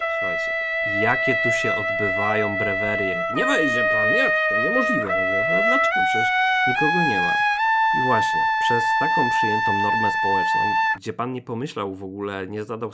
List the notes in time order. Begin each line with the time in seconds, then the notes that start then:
0.00 E5
3.35 D#5
5.08 E5
5.92 F#5
6.75 G#5
7.57 A5